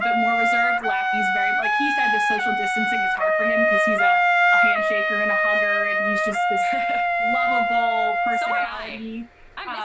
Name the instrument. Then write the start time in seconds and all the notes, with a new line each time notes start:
trumpet
0.00 F5
0.83 F#5
1.62 G#5
2.38 F#5
3.19 D#5
3.98 F5
4.75 D#5
6.33 F5